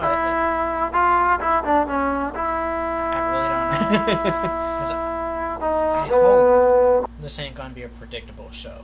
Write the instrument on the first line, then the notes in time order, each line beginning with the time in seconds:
trombone
0.02 E4
0.92 F4
1.40 E4
1.63 D4
1.87 C#4
2.34 E4
5.60 D#4
6.09 B3